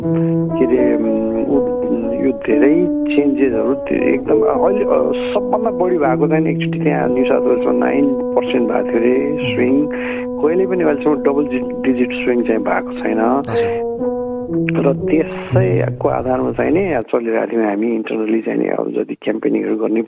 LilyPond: \new Staff \with { instrumentName = "tuba" } { \time 4/4 \tempo 4 = 120 e4 e'8 d'8 cis'4 b4 | cis'4 d'2 cis'4 | b8 a8 b2. | e2 b2~ |
b1~ | b1~ | b2. ais4 | b4 e4 fis4 b,4 | }